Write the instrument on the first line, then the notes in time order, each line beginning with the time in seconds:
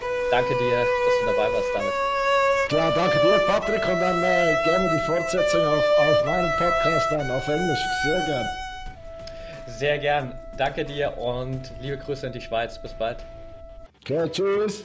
violin
0.01 B4
1.79 C#5
2.70 D5
3.62 E5
5.37 D5
6.26 E5
7.19 F#5
8.95 E5